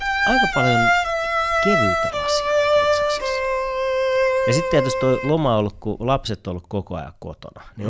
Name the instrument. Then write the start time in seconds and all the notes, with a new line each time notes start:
violin
0.00 G5
0.53 F5
1.04 E5
2.12 D5
3.19 C5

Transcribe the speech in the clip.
aika paljon kevyitä asioita itse asiassa. Ja sitten tietysti toi loma on ollut, kun lapset on ollut koko ajan kotona, niin